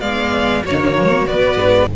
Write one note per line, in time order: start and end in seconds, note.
0.00 0.63 G#3
0.00 0.63 B3
0.00 0.63 D5
0.00 0.62 F5
0.64 1.26 A#3
0.64 1.87 F#4
0.64 1.27 C#5
1.26 1.87 B3
1.26 1.87 B4
1.26 1.87 D5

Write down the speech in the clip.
Dia anak Ciliwung apa? Ciliwung.